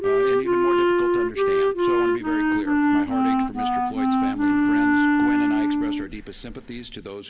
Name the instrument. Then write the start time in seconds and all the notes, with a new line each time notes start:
clarinet
0.00 G4
0.43 F4
1.35 G4
1.74 F4
2.19 D#4
2.63 D4
3.05 C4
3.52 B3
3.92 C4
4.34 D4